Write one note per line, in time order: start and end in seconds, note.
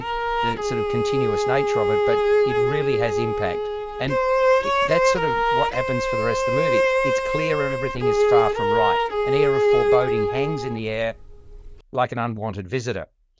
0.00 0.56 A#4
0.56 4.06 G#4
4.08 4.63 C5
4.63 4.89 C#5
4.89 5.16 C5
5.16 5.72 A#4
5.72 7.96 C5
8.00 8.55 G#4
8.55 9.09 A#4
9.09 10.78 G#4